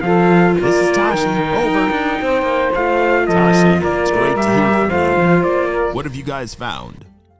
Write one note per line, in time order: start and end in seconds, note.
0.00 0.56 F3
0.00 1.12 F4
0.00 0.57 A4
0.00 0.54 F5
0.59 1.12 A#3
0.59 2.21 A#4
0.59 1.10 D5
1.10 1.63 D#3
1.10 2.76 D#4
1.10 2.73 G5
1.63 1.90 D#4
1.90 2.17 D4
2.21 2.42 C4
2.21 3.24 C5
2.42 2.69 A#3
2.74 3.27 A3
2.74 4.36 F4
2.74 3.26 F5
3.24 3.81 F3
3.24 3.78 A4
3.24 3.80 D#5
3.79 4.10 A#3
3.79 4.87 A#4
3.79 4.36 D5
4.11 4.35 A3
4.35 4.89 G3
4.35 4.90 G4
4.35 4.90 E5
4.88 5.16 A3
4.88 5.98 F4
4.88 5.69 C5
4.88 5.43 F5
5.16 5.43 F3
5.43 5.97 A#3
5.43 5.97 D5
5.70 5.97 A#4